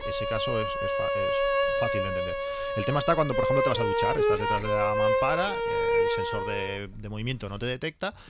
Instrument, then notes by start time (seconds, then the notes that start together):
violin
0.00 C#5
3.31 C5
3.74 A#4
4.17 G#4
4.39 A#4
4.63 C5
5.47 A#4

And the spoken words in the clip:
Ese caso es, es, es fácil de entender. El tema está cuando, por ejemplo, te vas a duchar, estás detrás de la mampara, el sensor de, movimiento no te detecta